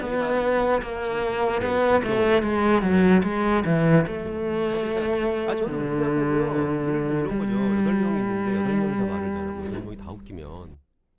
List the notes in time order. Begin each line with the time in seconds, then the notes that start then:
0.00 B3
0.81 A#3
1.61 B3
2.03 A3
2.42 G#3
2.82 F#3
3.23 G#3
3.65 E3
4.06 A3
5.66 D3
7.29 G3